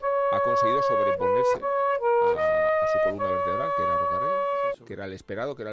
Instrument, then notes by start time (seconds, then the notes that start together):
saxophone
0.00 C#5
1.17 B4
1.60 C#5
1.98 A#4
2.35 D#5
3.17 C#5